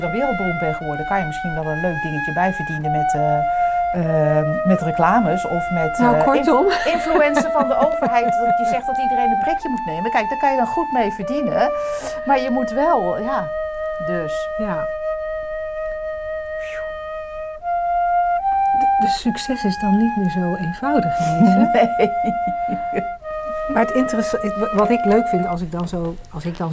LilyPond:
\new Staff \with { instrumentName = "flute" } { \time 4/4 \tempo 4 = 75 f''4 fis''4 gis''4. fis''8 | f''4 dis''4 f''2~ | f''4 e''4 f''4 g''4 | a''2 d''4 dis''4~ |
dis''1~ | dis''2 f''4 g''4 | gis''2 f''2~ | f''4 dis''2 f''4 | }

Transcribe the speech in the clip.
dan wereldberoemd bent geworden, kan je misschien wel een leuk dingetje bijverdienen met... Uh, uh, met reclames of met nou, kortom. influencer van de overheid. Dat je zegt dat iedereen een prikje moet nemen. Kijk, daar kan je dan goed mee verdienen. Maar je moet wel, ja. Dus. Ja. de, succes is dan niet meer zo eenvoudig geweest. Nee. Maar het interessante, wat ik leuk vind als ik dan zo, als ik dan